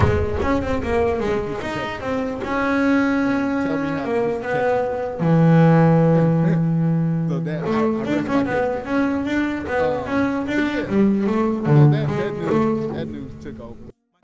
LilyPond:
\new Staff \with { instrumentName = "double bass" } { \time 4/4 \tempo 4 = 149 gis4 cis'8 c'8 ais4 gis4 | dis'4 c'4 cis'2~ | cis'2 ais4 b4~ | b4 e2.~ |
e2. a4 | d'8 cis'8 b4 cis'4 d'4 | b4 cis'4 d'4 g4 | a4 d4 gis4 a4 | }